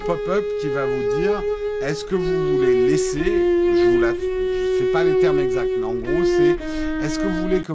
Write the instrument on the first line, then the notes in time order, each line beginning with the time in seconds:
viola
0.00 G#4
2.11 F#4
3.17 F4
4.18 F#4
6.05 F4
6.59 D#4